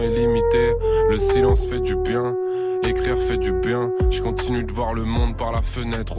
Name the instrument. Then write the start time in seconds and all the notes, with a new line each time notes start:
horn
0.00 A#4
0.80 A4
1.16 G4
1.59 F#4